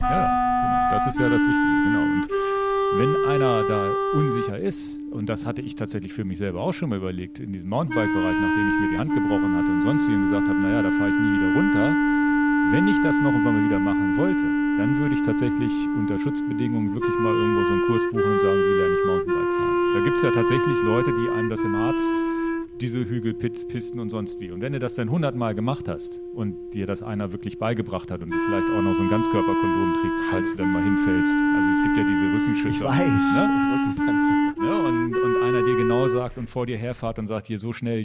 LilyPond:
\new Staff \with { instrumentName = "clarinet" } { \time 4/4 \tempo 4 = 53 b4 d'4 g'2 | d'2. dis'4 | d'1~ | d'2. f'4 |
g'4 f'2 e'4 | f'1~ | f'4 e'2 d'4~ | d'4 cis'4 d'8 e'8 fis'4 | }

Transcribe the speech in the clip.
Ja, ja, genau. Das ist ja das Wichtige, genau. Und wenn einer da unsicher ist, und das hatte ich tatsächlich für mich selber auch schon mal überlegt, in diesem Mountainbike-Bereich, nachdem ich mir die Hand gebrochen hatte und sonst wie und gesagt habe, naja, da fahre ich nie wieder runter, wenn ich das noch mal wieder machen wollte, dann würde ich tatsächlich unter Schutzbedingungen wirklich mal irgendwo so einen Kurs buchen und sagen, wie lerne ich Mountainbike fahren. Da gibt es ja tatsächlich Leute, die einem das im Harz diese Hügelpisten und sonst wie. Und wenn du das dann hundertmal gemacht hast und dir das einer wirklich beigebracht hat und du vielleicht auch noch so ein Ganzkörperkondom trägst, falls du dann mal hinfällst. Also es gibt ja diese Rückenschützer. Ich weiß, ne? Rückenpanzer. Ne? Und, und einer dir genau sagt und vor dir herfahrt und sagt, hier so schnell